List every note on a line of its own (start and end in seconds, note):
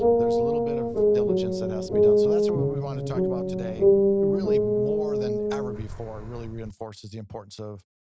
0.00 0.95 A#3
0.95 1.26 G#3
1.26 1.89 F#3
1.91 2.54 G#3
2.54 3.15 C#3
3.15 3.78 F#3
3.80 4.43 G3
4.44 5.70 G#3